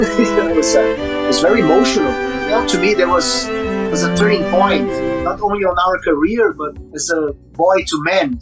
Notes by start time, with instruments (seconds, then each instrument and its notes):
0.00 cello G#3, viola E4, violin B4 E5
0.48 cello A3, violin A4 C5
0.95 cello B3, viola D4, violin G4 D5
1.45 viola C4, cello C4, violin E5
1.94 cello B3, viola D4, violin G5
2.21 viola C4
2.44 viola D4
2.68 violin F5
2.92 viola C4, cello C4, violin E5
3.18 cello B3
3.41 cello A3, violin A4
3.65 cello G3
3.89 cello F3, violin D5
4.37 cello G3, viola B3, violin G4
4.86 cello C3, viola E4, violin C5